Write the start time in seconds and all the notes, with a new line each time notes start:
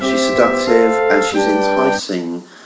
0.00 C4 G4 C5 E5
0.34 B3
0.65 A3 A4 F5
1.31 G3 D4 B4 G5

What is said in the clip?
she's seductive, and she's enticing